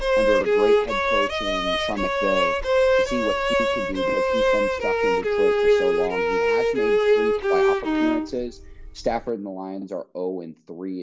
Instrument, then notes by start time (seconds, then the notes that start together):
violin
0.00 C5
0.44 G#4
0.88 C#5
1.29 D#5
1.96 C#5
2.63 C5
3.06 C#5
3.95 C5
4.79 A#4
5.23 G#4
6.09 A#4
6.75 G#4
7.42 G4
7.84 D#4